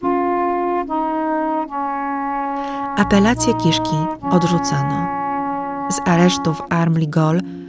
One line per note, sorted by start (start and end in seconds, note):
0.01 0.84 F4
0.86 1.66 D#4
1.66 3.32 C#4
3.33 4.16 D#4
4.18 6.68 C#4